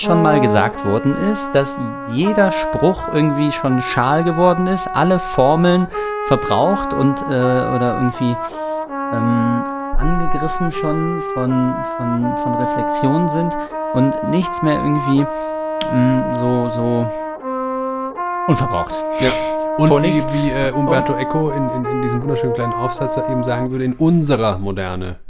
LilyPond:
\new Staff \with { instrumentName = "trombone" } { \time 4/4 \tempo 4 = 81 gis4 cis'2 dis'4 | e'4 fis'2. | gis'4 cis'4 fis'4 e'8 dis'8 | cis'4. fis'4 g'4 e'8~ |
e'8 d'2 dis'4 f'8~ | f'8 dis'2. c'8~ | c'8 f'4 dis'2~ dis'8 | d'4 dis'8 gis'8 ais8 f'8 dis'4 | }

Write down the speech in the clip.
schon mal gesagt worden ist, dass jeder Spruch irgendwie schon schal geworden ist, alle Formeln verbraucht und äh, oder irgendwie ähm, angegriffen schon von, von, von Reflexionen sind und nichts mehr irgendwie mh, so, so unverbraucht. Ja. Und Vorliegt. wie, wie äh, Umberto Eco in, in, in diesem wunderschönen kleinen Aufsatz da eben sagen würde, in unserer Moderne